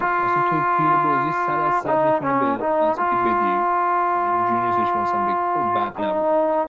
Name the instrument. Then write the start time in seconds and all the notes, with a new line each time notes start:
trombone
0.00 F4
1.86 D#4
2.22 C#4
2.60 D#4
2.97 F4
5.97 D#4